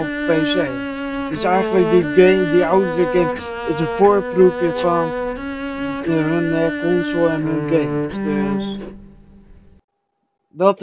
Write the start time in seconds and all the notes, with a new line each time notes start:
0.00 D4
0.66 C#4
1.35 A3
2.01 D4
2.68 B3
3.37 A#3
4.06 B3
5.36 C#4
6.07 D4
7.42 D3
8.12 G3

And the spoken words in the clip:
op PC. Dus eigenlijk die game, die oudere game, is een voorproefje van hun uh, console en hun games. Dus dat